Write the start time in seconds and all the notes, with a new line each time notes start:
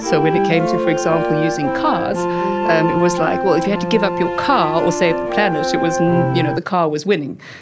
0.00 A#3 E4 G4 G5
0.30 G3
0.52 A3 F4 C5 F5
0.83 G5
1.07 A#3 D5
1.59 C4 E4 C5
2.12 F3 F4 A5
2.38 G3
2.62 A3
2.91 F3
3.17 C4 G5
3.44 E4
3.68 F3 F4 A5
4.22 F4
4.50 E4
4.74 D4 D5
5.02 C4
5.24 A#3 G5
5.53 C4 C5
6.07 C3 E4
6.33 A#4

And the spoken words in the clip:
So when it came to, for example, using cars, um, it was like, well, if you had to give up your car or save the planet, it was, you know, the car was winning,